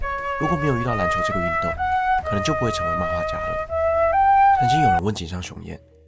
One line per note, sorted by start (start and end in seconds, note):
0.01 0.87 C#5
0.87 1.30 D#5
1.30 1.75 E5
1.77 2.21 F#5
2.22 3.67 D#5
3.68 4.12 E5
4.12 4.56 G5
4.56 4.99 F#5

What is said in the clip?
如果没有遇到篮球这个运动，可能就不会成为漫画家了。曾经有人问井上雄彦，